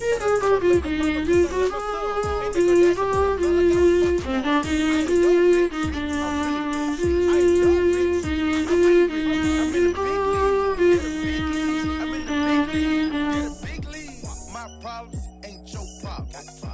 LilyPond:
\new Staff \with { instrumentName = "viola" } { \time 4/4 \tempo 4 = 142 ais'8 gis'8 g'8 f'8 dis'4 f'8 fis'8 | gis'2 f'4 g'4 | f'2 c'8 d'8 dis'4 | f'4. dis'8 d'2~ |
d'8 f'2. dis'8~ | dis'8 f'4 dis'4. f'8 g'8~ | g'4. f'8 dis'2~ | dis'4 d'4 dis'4 d'4 | }